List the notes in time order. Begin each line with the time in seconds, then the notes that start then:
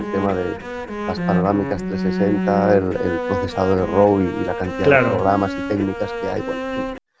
0.00 G#3
0.31 A#3
0.61 B3
0.88 G#3
1.17 F3
1.47 C#3
1.76 F#3
2.94 B3
3.49 A#3
3.79 G#3
4.07 A#3
4.65 C4
5.19 C#4
5.81 A#3
6.36 C4